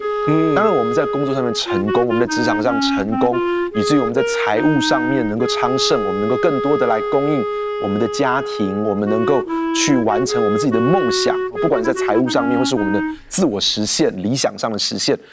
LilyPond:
\new Staff \with { instrumentName = "clarinet" } { \time 4/4 \tempo 4 = 146 gis'1 | f'8 fis'8 f'8 dis'4 cis'4 c'8 | f'4 gis'4 ais'4 dis'4~ | dis'4 gis'2.~ |
gis'1~ | gis'2 fis'4 e'4~ | e'8 fis'8 gis'4 fis'2 | gis'8 fis'16 e'16 fis'8 e'16 dis'16 cis'4 dis'4 | }